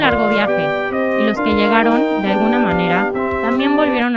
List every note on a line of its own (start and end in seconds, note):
0.00 0.46 A#3
0.00 0.44 F4
0.00 0.89 D5
0.00 0.48 F5
0.44 0.90 B3
0.44 1.33 G4
0.44 0.92 G5
0.90 1.34 C4
0.90 1.35 C5
0.90 1.36 D#5
1.35 1.77 D4
1.35 1.80 F4
1.35 2.23 A#4
1.35 1.81 F5
1.77 2.21 D#4
1.77 2.24 D#4
1.77 2.68 G5
2.23 3.13 B3
2.23 3.13 D4
2.23 4.01 G4
2.68 3.12 F5
3.13 3.80 C4
3.13 3.61 C4
3.13 3.58 E5
3.58 4.02 D4
3.58 4.02 D5
3.80 4.02 B3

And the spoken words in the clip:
largo viaje y los que llegaron, de alguna manera, también volvieron